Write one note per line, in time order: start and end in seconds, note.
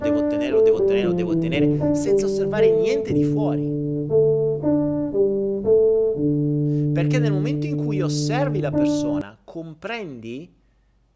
0.00 0.50 D4
0.50 0.76 A3
0.77 1.02 G3
1.03 1.27 F3
1.27 1.52 E3
1.53 1.79 D3
1.80 2.05 D4
2.05 2.56 G3
2.56 3.07 A3
3.09 4.09 D3
4.09 4.60 A3
4.62 5.13 D4
5.13 5.64 G3
5.64 6.15 A3
6.15 8.72 D3
8.72 9.21 D4